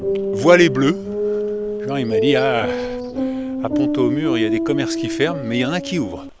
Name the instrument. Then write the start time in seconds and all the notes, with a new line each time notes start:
tuba
0.00 G3
1.04 G#3
2.08 A3
2.60 B3
3.15 C4
3.69 D4
4.21 E4
5.25 C#4